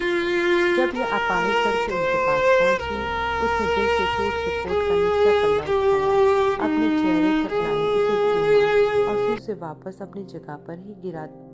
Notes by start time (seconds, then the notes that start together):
0.00 F4
0.94 A#4
1.89 C5
2.79 A#4
4.68 G#4
5.65 G4
6.60 D#4
7.49 G#4